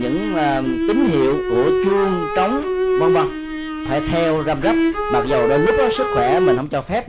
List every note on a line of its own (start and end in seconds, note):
0.00 0.64 D#4
0.64 1.30 E4
1.30 1.95 F#4
1.95 2.61 G#4
2.62 3.27 F#4
3.27 4.59 D#4
4.62 4.93 E4
4.93 5.26 G#4
5.28 5.94 A4
5.94 6.25 G#4
6.25 6.58 F#4